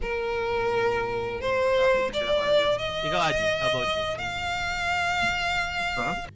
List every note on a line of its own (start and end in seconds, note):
0.01 1.40 A#4
1.40 2.10 C5
2.13 2.78 D5
2.78 4.17 D#5
4.17 6.27 F5